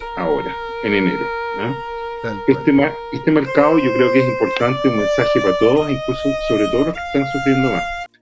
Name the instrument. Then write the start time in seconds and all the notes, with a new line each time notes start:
violin
0.00 A#4
3.45 C5
4.59 D5
5.76 D#5
6.94 F5